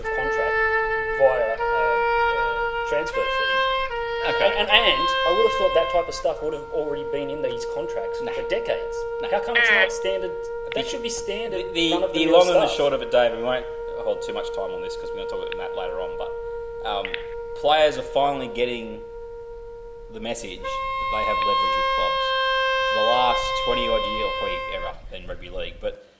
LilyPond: \new Staff \with { instrumentName = "oboe" } { \time 4/4 \tempo 4 = 77 a'2 ais'2 | c''4 ais'4 c''2 | ais'1~ | ais'1~ |
ais'1~ | ais'1~ | ais'2~ ais'8 c''4.~ | c''1 | }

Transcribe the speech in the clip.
of contract via a, a transfer fee. Okay. And, and, and I would have thought that type of stuff would have already been in these contracts for decades. How come it's not standard? That should be standard. the the, of the the mill long and the short of it, Dave, we won't hold too much time on this because we're going to talk about that later on. But um, players are finally getting the message that they have leverage with clubs. For the last 20 odd years, or probably ever in rugby league, but